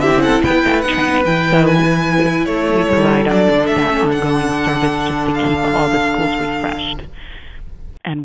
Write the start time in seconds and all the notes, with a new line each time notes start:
0.00 C4 E4 G4 E5
0.21 A4 F#5
0.43 B3 B4 G5
0.65 A3
0.81 B3 D#4 F#5
1.25 E3 E4 G5
1.66 G#5
2.45 A3 A4 C#5
2.88 G3
3.27 F#3 D4 D5
3.49 D3
3.66 A3 E5
3.89 C#4
4.08 D3 D4 F#5
5.34 F5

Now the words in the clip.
over and take that training. So uh, we provide uh, that ongoing service just to keep all the schools refreshed and